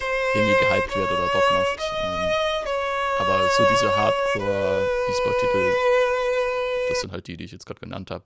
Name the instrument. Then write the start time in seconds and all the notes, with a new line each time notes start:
violin
0.00 C5
0.89 C#5
1.78 D#5
2.65 C#5
4.39 B4